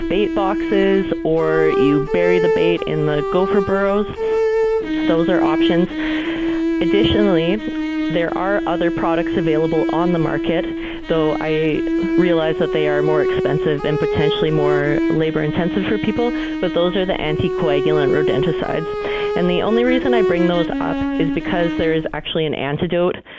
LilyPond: \new Staff \with { instrumentName = "viola" } { \time 4/4 \tempo 4 = 87 e'2 g'4 a'4 | g'2 a'4 dis'8 e'8~ | e'8 dis'8 e'2 dis'4 | e'1 |
dis'4 e'4 fis'2 | gis'4 fis'8 e'8 dis'2~ | dis'4 fis'2 gis'4~ | gis'8 fis'16 e'16 fis'8 e'16 dis'16 cis'4 dis'4 | }